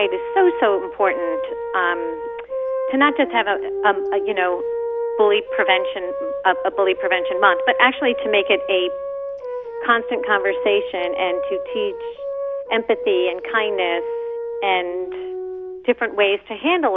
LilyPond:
\new Staff \with { instrumentName = "horn" } { \time 4/4 \tempo 4 = 121 ais'2 c''4 ais'4~ | ais'4 c''4 ais'8 f'8 g'4~ | g'4 ais'2 c''4 | cis''4 c''8 ais'8 c''2 |
cis''2. b'8 ais'8 | b'2 cis''4. b'8 | ais'8 cis''4 b'16 ais'16 b'4 ais'4~ | ais'2 fis'2 | }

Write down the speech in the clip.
it is so so important um, to not just have a, um, a you know bully prevention a, bully prevention month, but actually to make it a constant conversation and to teach empathy and kindness and different ways to handle